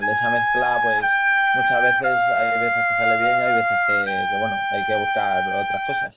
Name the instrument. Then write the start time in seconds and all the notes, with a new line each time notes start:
trumpet
0.00 G#5
1.02 G5
2.03 F5
4.06 G5